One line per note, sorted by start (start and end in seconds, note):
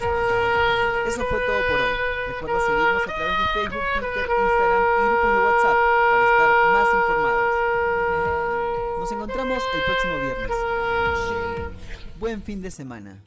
0.00 1.18 A#4
1.18 2.42 B4
2.47 3.07 A#4
3.07 3.69 D#5
3.70 4.01 C#5
4.01 4.28 B4
4.28 9.22 A#4
9.28 10.48 C5
10.48 11.72 A#4